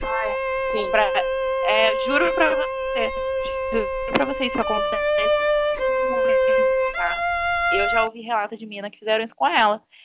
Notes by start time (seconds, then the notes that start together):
0.01 C5
4.62 D5
5.78 C5
6.94 F5